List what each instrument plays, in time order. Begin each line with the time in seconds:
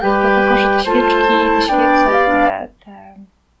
0.00 bassoon G3, clarinet G4, oboe B4, flute G5
0.84 bassoon A3, clarinet F4, oboe C5, flute A5
1.27 clarinet E4
1.67 bassoon B3, clarinet D4, oboe D5, flute G5
2.07 clarinet G4, flute F5
2.28 clarinet D4